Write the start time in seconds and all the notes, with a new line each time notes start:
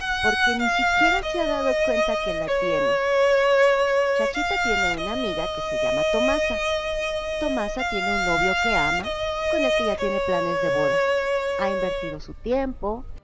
0.00 F#5
0.59 F5
1.22 D#5
2.47 C#5
4.34 F5
4.97 D#5
7.78 F5
9.03 D#5
9.97 C#5